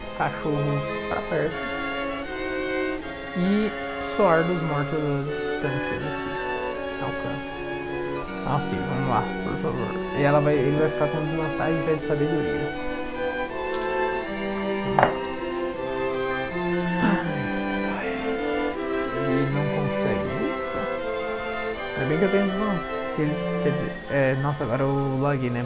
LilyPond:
<<
  \new Staff \with { instrumentName = "violin" } { \time 4/4 \tempo 4 = 80 dis''2 f''8. e''16 fis''4 | f''2. fis''8 gis''8 | a''4 gis''2 fis''4~ | fis''4 a''4 gis''2 |
fis''4. g''8 a''4 ais''4~ | ais''4 a''8 g''8 a''4 g''4 | f''4 e''4 d''4 e''4 | f''4 g''8 f''8 e''4 d''4 | }
  \new Staff \with { instrumentName = "violin" } { \time 4/4 c''2 cis''4 c''4 | cis''2. a'8 b'8 | cis''2~ cis''8 b'8 ais'4~ | ais'4 cis''4 d''4 cis''4 |
a'4 b'4 c''4 d''4 | c''2. b'4 | a'4 g'8 a'8 b'4 c''4~ | c''4 d''4. c''4. | }
  \new Staff \with { instrumentName = "viola" } { \time 4/4 gis'2. fis'4 | gis'2. fis'4~ | fis'2 f'4 cis'4~ | cis'4 fis'2 e'4 |
d'2 fis'4 g'4~ | g'8 f'8 g'4 f'8 e'8 d'4 | c'8 d'8 e'8 f'8 g'2 | a'4 g'4. a'16 ais'16 a'4 | }
  \new Staff \with { instrumentName = "cello" } { \time 4/4 gis2 cis'4 dis'4 | cis'2. d'4 | cis'8 b8 cis'4 cis4 fis4~ | fis2 b4 cis'4 |
d'4 b4 a4 g4 | c'4 c4 f4 g4 | a8 b8 c'4 g4 c'8 b8 | a4 b4 c'4 f4 | }
>>